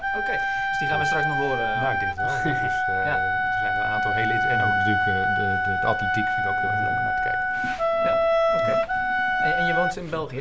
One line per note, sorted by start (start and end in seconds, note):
0.00 2.14 G5
2.16 7.78 F#5
7.78 8.85 E5
8.86 9.94 F#5